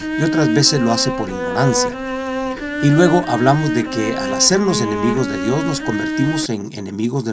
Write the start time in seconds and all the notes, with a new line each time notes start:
0.00 D#4
0.64 C4
1.29 B3
1.92 C4
2.59 D4
3.23 D#4
3.85 C4
4.52 G#3
5.17 C#4
5.79 D#4